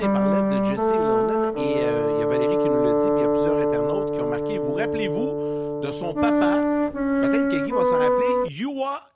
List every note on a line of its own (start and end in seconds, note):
0.00 0.75 G3
0.75 1.52 A3
1.53 6.14 D3
6.14 6.91 D4
6.93 7.69 C#4
7.69 8.46 B3